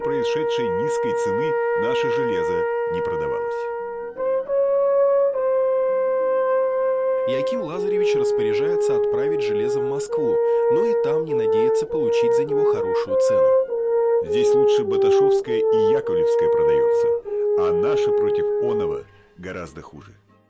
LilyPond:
\new Staff \with { instrumentName = "horn" } { \time 4/4 \tempo 4 = 101 ais'1~ | ais'2. c''8 cis''8~ | cis''4 c''2.~ | c''4 gis'2.~ |
gis'4 ais'2 a'4 | ais'4 gis'8 ais'8 c''4 ais'4 | gis'4 g'4 a'4 ais'4~ | ais'4 gis'2. | }